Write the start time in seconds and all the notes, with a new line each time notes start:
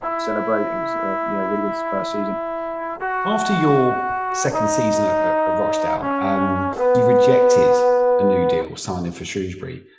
0.02 E4
3.00 F#4
4.53 D#4
6.00 C#4
6.77 B3